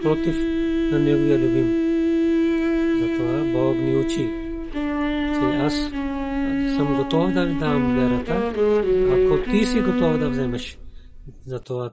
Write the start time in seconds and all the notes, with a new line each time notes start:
0.00 E4
4.73 D4
5.91 C#4
7.64 B3
8.26 A#3
8.55 G#3
8.83 F#3
9.45 B3